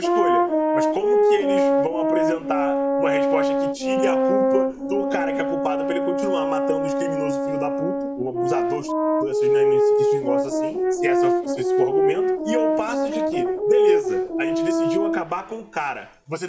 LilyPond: \new Staff \with { instrumentName = "horn" } { \time 4/4 \tempo 4 = 126 f'4 dis'4 gis'4 cis'4 | dis'4 cis'2. | c'2 cis'2~ | cis'1~ |
cis'4. f'4 dis'4 gis'8~ | gis'4. cis'8 dis'8 fis'8 f'4 | cis'16 fis'8. g'8 fis'8 dis'4 cis'8 dis'8 | f'16 fis'16 gis'4 fis'8 e'2 | }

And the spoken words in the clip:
escolha. Mas como que eles vão apresentar uma resposta que tire a culpa do cara que é culpado pra ele continuar matando os criminosos filhos da puta? O abusador, essas esses negócios assim, se, essa, se esse for o argumento. E eu passo de que, beleza, a gente decidiu acabar com o cara. Você